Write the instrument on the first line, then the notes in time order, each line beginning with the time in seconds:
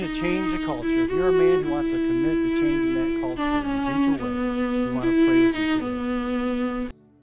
viola
0.01 D#4
0.82 E4
1.08 F#4
1.63 E4
3.37 D4
3.62 C#4
4.19 B3
5.02 E4
5.53 D#4
5.80 B3